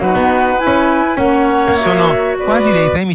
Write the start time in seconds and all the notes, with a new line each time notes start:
0.00 D#4 F#4 B4 F#5
0.58 E4 G#5
1.17 A#3 C#4 C#5 F#5
1.75 F#4 E5
2.38 B3 B4 D5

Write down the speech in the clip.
sono quasi dei temi